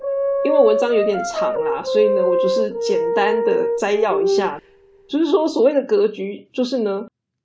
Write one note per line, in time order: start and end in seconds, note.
0.00 0.89 C#5
0.89 1.12 D#5
1.12 1.35 F5
1.35 1.55 D#5
1.55 1.77 A#4
1.83 2.70 C5
2.70 3.84 A#4
3.85 4.07 G#4
4.07 4.53 G4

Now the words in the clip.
因为文章有点长啦，所以呢，我就是简单的摘要一下，就是说所谓的格局，就是呢，